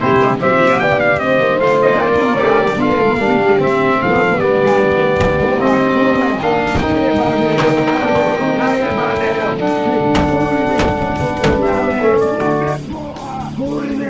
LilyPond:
<<
  \new Staff \with { instrumentName = "trumpet" } { \time 4/4 \tempo 4 = 150 c''4 e''4 g''8 f''8 dis''4 | f''8 dis''8 d''2 f''4~ | f''4 e''4 f''4 d''4~ | d''2 dis''2 |
f''4 g''2.~ | g''1 | fis''1~ | fis''4 e''4. d''4. | }
  \new Staff \with { instrumentName = "horn" } { \time 4/4 g'4 c''4 d''4 c''4~ | c''4 ais'2 a'4 | g'2 a'4 g'4~ | g'1 |
ais'1 | d''4 c''8 ais'8 a'2~ | a'1 | b'2 a'2 | }
  \new Staff \with { instrumentName = "trombone" } { \time 4/4 e'4 g'2. | f'2 g'4 f'4 | d'4 c'2 b4~ | b2 c'2 |
d'4 dis'2. | d'4 dis'4 e'2 | d'1~ | d'2 cis'4 fis'4 | }
  \new Staff \with { instrumentName = "tuba" } { \time 4/4 c4 c'4 b4 c'8 ais8 | a4 ais4 a8 g8 d'8 a8 | ais8 g8 c'4 f4 g4~ | g2 c'2 |
ais4 dis'4 dis4 dis'4 | b4 c'4 cis'2 | d'4 d4 d'4. cis'8 | b8 a8 g4 a4 d4 | }
>>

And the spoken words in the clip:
vytopili, aha. Tá tu mravci jebu byte. No počkajte. Boha, kurle, najebaného, najebaného. Ty, kurvy, špinavé. Kurvy